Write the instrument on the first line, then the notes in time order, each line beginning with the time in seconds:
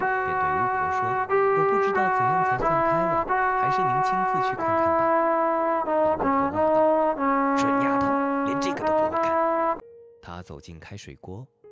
trombone
0.00 F#4
1.29 G4
1.94 F#4
2.61 E4
3.28 F#4
4.58 E4
5.85 D#4
6.22 C#4
6.52 D#4
7.16 C#4
8.80 D#4
9.11 E4